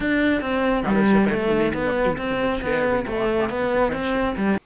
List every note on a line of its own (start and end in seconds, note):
0.00 0.41 D4
0.41 0.84 C4
0.85 1.29 G3
1.29 1.72 A3
1.73 2.17 B3
2.17 2.60 C4
2.61 3.05 B3
3.07 3.49 A3
3.49 3.92 B3
3.92 4.35 C4
4.37 4.58 G3